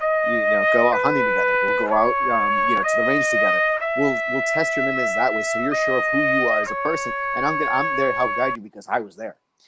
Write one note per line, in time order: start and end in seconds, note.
0.00 0.92 D#5
0.92 1.87 B4
1.90 2.83 C#5
2.83 3.78 D#5
3.80 5.70 E5
5.70 6.65 D#5
6.66 8.55 C#5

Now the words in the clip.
you know go out hunting together? We'll go out um, you know to the range together. We'll we'll test your limits that way so you're sure of who you are as a person and i'm gonna i'm there to help guide you because i was there.